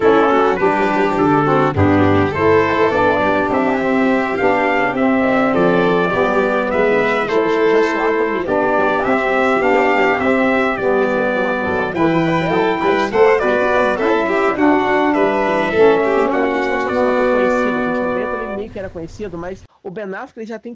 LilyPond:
<<
  \new Staff \with { instrumentName = "trumpet" } { \time 4/4 \tempo 4 = 103 a'4 b'4 a'4 g'4 | c''4 d''4 e''4. f''8~ | f''8 e''4 d''2 e''8~ | e''8 c''2 d''4 e''8~ |
e''8 f''4 e''4 d''4.~ | d''8 g''2 fis''8 d''4 | e''4 fis''4 e''2 | fis''4 d''2. | }
  \new Staff \with { instrumentName = "violin" } { \time 4/4 e'8 fis'8 g'4. fis'8 d'4 | a'4. g'2~ g'8~ | g'4. a'4 g'4 b'8~ | b'8 a'2 g'4.~ |
g'1 | a'8 b'4 a'8 b'8 c''8 b'4 | a'8 g'8 fis'4 b'4 a'8 g'8 | fis'1 | }
  \new Staff \with { instrumentName = "saxophone" } { \time 4/4 cis'4 d'4. c'8 b4 | e'4 d'4. c'4 d'8~ | d'8 c'2 b4.~ | b8 e'2 d'4 c'8~ |
c'8 d'4 c'4 b4.~ | b8 e'2 a'8 fis'4 | e'4 d'2 cis'4~ | cis'4 b2. | }
  \new Staff \with { instrumentName = "tuba" } { \time 4/4 a4 g4 d4 g,4 | a4 b4 c'4. b8~ | b8 c'4 f4 g4 gis8~ | gis8 a2 b4 c'8~ |
c'8 b4 c'4 g4. | fis8 e4 fis8 g8 a8 b4 | cis'4 d'4 g4 a4 | ais4 b2. | }
>>